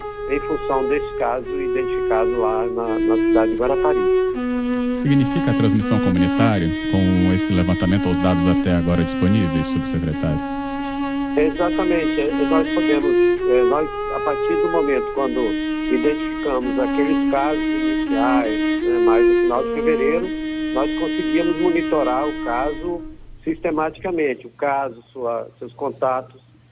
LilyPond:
\new Staff \with { instrumentName = "viola" } { \time 4/4 \tempo 4 = 83 gis'2 fis'2 | e'4 fis'4 b4 cis'4 | b8 cis'8 dis'2 cis'4 | c'2 cis'2 |
dis'4 cis'8 dis'8 f'8 fis'8 gis'4~ | gis'4 dis'2 cis'4 | dis'4 cis'8 dis'8 f'4 ais4 | dis'1 | }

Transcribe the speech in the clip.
em função desse caso identificado lá na, na cidade de Guarapari. Significa a transmissão comunitária com esse levantamento aos dados até agora disponíveis, subsecretário? Exatamente. É, nós podemos, é, nós a partir do momento quando identificamos aqueles casos iniciais, né, mais no final de fevereiro, nós conseguíamos monitorar o caso sistematicamente, o caso, sua, seus contatos,